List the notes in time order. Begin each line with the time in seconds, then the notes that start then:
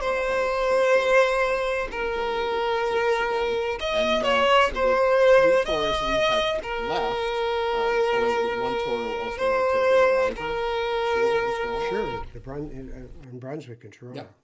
0.00 C5
1.91 A#4
3.80 D#5
4.23 C#5
4.74 C5
5.65 D#5
6.63 A#4
9.37 C5
10.36 A#4